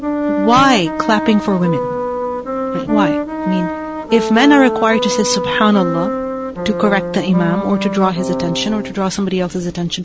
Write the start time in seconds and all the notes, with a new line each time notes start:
0.00 D4
0.84 D#4
1.62 B3
2.44 C4
2.86 D4
3.26 D#4
4.08 A3
4.88 B3
5.72 C4
6.55 F3
7.31 G3
8.13 C3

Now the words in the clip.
why clapping for women? Right? Why? I mean, if men are required to say subhanallah to correct the imam or to draw his attention or to draw somebody else's attention